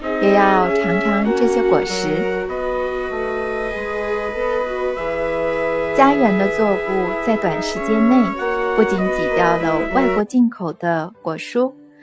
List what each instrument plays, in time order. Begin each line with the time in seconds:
0.00 bassoon C4, viola D#4 G#4, trumpet D#5
0.61 viola C#4, bassoon C#4, trumpet E5
1.24 bassoon A#3, viola F#4, trumpet F#5
1.86 bassoon F#3, viola F#4 A#4
2.47 bassoon B3, viola B4, trumpet D#5
3.10 bassoon A3
3.70 bassoon G#3, viola G#4
4.33 bassoon B3, viola A4
4.66 viola F#4
4.95 bassoon E3, viola G#4, trumpet E5
6.84 bassoon E4
7.44 bassoon D#4
7.75 bassoon C#4, viola C#5
8.34 bassoon A#3, viola F#4, trumpet F#5
8.95 viola B4, trumpet D#5
9.03 bassoon B3
9.29 bassoon A#3
9.59 bassoon G#3, viola E4, trumpet E5
9.89 bassoon F#3, viola F#4 A#4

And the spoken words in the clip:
也要尝尝这些果实。家园的作物在短时间内不仅挤掉了外国进口的果蔬，